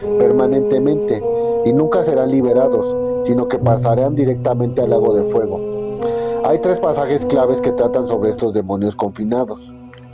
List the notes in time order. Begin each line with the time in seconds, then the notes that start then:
0.01 G#3
1.20 A#3
2.40 B3
3.61 B2
4.81 G#3
5.98 A#3
7.19 B3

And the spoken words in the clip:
permanentemente y nunca serán liberados, sino que pasarán directamente al lago de fuego. Hay tres pasajes claves que tratan sobre estos demonios confinados.